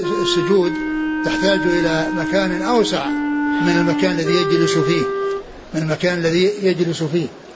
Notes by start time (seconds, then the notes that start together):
0.00 F4
0.59 D#4
3.02 D4
4.23 G4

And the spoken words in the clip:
السجود تحتاج إلى مكان أوسع من المكان الذي يجلس فيه من المكان الذي يجلس فيه.